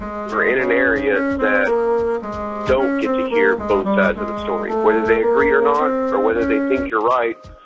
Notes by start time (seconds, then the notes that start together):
0.00 G#3
0.58 C#3
1.11 C#4
1.38 C4
1.65 A#3
2.21 G#3
2.76 C#4
3.04 C4
3.30 A#3
3.58 G#3
3.83 G3
4.15 G#3
4.67 A3
5.21 A#3
5.78 C4
6.33 C#4